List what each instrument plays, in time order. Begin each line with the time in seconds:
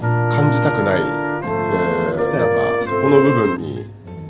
0.00 tuba A#2, trombone D4, horn F4, trumpet A#4
0.71 tuba D3
1.42 tuba F3, trombone A3, trumpet C5
2.14 trombone A#3, tuba A#3, trumpet D5
2.86 tuba A3, trombone C4, trumpet C5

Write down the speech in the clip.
感じたくない、えーなんかそこの部分に